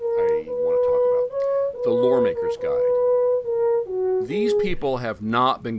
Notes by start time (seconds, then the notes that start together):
0.00 A#4
0.46 B4
1.29 C#5
1.74 B4
2.35 A#4
2.59 B4
3.44 A#4
3.85 F#4
4.29 G#4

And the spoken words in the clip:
I want to talk about the Lore Maker's Guide. These people have not been